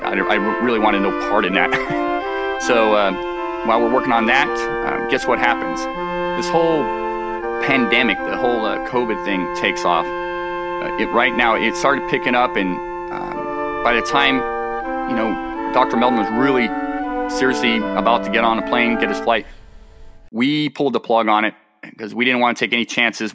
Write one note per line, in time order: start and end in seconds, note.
0.00 1.49 F4
0.00 0.38 F4
0.00 0.73 A4
0.00 0.72 C5
0.38 0.75 E4
0.72 1.49 D4
0.72 1.47 B4
0.72 1.46 D5
1.46 1.85 C4
1.46 1.86 G4
1.46 3.70 C5
1.46 1.83 E5
1.84 2.22 D4
1.84 2.21 F4
1.84 2.20 F5
2.20 2.60 E4
2.20 2.58 G4
2.20 2.94 G5
2.59 2.97 C4
2.59 2.96 E4
2.98 5.20 F4
2.98 3.35 F4
2.98 4.46 A5
3.35 3.71 E4
3.71 4.08 D4
3.71 5.19 D5
4.09 4.44 C4
4.44 5.18 A#3
4.44 5.93 G5
5.19 5.93 C4
5.19 5.95 E4
5.19 7.41 C5
5.93 6.67 F3
5.93 8.15 F4
5.93 7.40 A5
6.68 7.40 A3
7.40 8.14 A#3
7.40 8.15 D5
7.40 8.89 G5
8.15 8.88 C4
8.15 8.89 E4
8.15 13.35 C5
8.88 13.32 F3
8.88 14.81 F4
8.88 14.08 A5
13.32 14.06 D3
13.32 14.83 D5
14.08 14.82 A#3
14.08 15.54 G5
14.81 15.53 C4
14.81 16.29 E4
14.81 15.56 C5
15.53 16.27 C#4
15.53 17.02 A4
15.53 15.91 A5
15.93 16.30 G5
16.30 18.53 D4
16.30 16.65 D4
16.30 17.78 F#5
16.65 17.02 C#4
17.02 17.42 B3
17.02 18.50 B4
17.43 17.79 A3
17.79 18.53 G3
17.79 19.28 E5
18.52 19.28 A3
18.52 19.27 C#4
18.52 18.90 A4
18.92 19.29 G4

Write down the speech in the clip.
I, I really wanted no part in that. so uh, while we're working on that, guess what happens? This whole pandemic, the whole COVID thing takes off. It right now it started picking up, and um, by the time you know Dr. Meldrum was really seriously about to get on a plane, get his flight, we pulled the plug on it because we didn't want to take any chances.